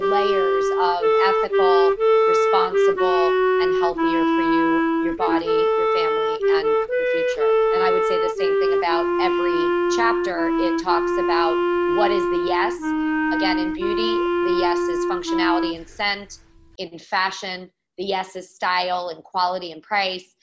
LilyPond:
\new Staff \with { instrumentName = "clarinet" } { \time 4/4 \tempo 4 = 122 g'2 a'4 g'4 | a'4. g'8 fis'2 | e'2~ e'8 a'16 e'16 a'4~ | a'4 g'8 a'8 b'4 a'4~ |
a'4 g'4 f'2~ | f'4 e'4 f'2~ | f'2 dis'2 | f'2. e'4 | }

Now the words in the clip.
layers of ethical responsible and healthier for you your body your family and the future. And i would say the same thing about every chapter. It talks about what is the yes. Again in beauty the yes is functionality and scent. In fashion the yes is style and quality and price.